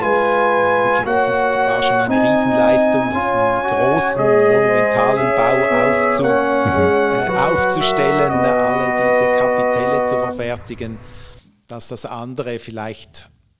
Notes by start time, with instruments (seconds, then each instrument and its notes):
0.00 tuba G#3, trombone F4, horn B4, trumpet G#5
1.04 tuba A#3, trombone F#4, horn C#5, trumpet F#5
2.07 tuba C4, trombone D#4, horn D#5, trumpet G#5
3.12 tuba C#4, trombone F4, horn C#5
3.63 trombone F#4
4.15 tuba G#3, trombone G#4, trumpet D#5
4.67 horn C5
5.16 tuba C#4, horn C#5, trumpet E5
5.69 tuba B3
6.21 tuba A#3, trombone C#4, trumpet F#5
6.73 tuba G#3
7.26 tuba F#3, trombone F#4, horn B4
7.79 horn A#4, trumpet E5
8.29 tuba B3, horn B4, trumpet D#5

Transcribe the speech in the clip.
Äh, ich denke, es ist, war schon eine Riesenleistung, diesen großen, monumentalen Bau aufzu, mhm. äh, aufzustellen, alle diese Kapitelle zu verfertigen, dass das andere vielleicht